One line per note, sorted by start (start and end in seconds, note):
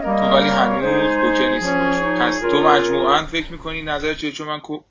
0.00 0.78 G3
0.00 0.82 A#3
0.00 0.82 A#4
0.00 0.39 D#5
0.46 0.80 C#5
0.78 1.57 G#3
0.78 1.61 D#4
0.78 3.20 G#4
0.78 1.59 C5
1.60 2.38 F3
1.60 2.00 C#4
1.60 2.41 C#5
2.00 2.39 D#4
2.40 3.21 C#3
2.40 3.19 F4
2.40 3.20 A#4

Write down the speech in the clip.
تو ولی هنوز OK نیستی باهاش. پس تو مجموعا فکر می‌کنی نظر چیه؟ چون من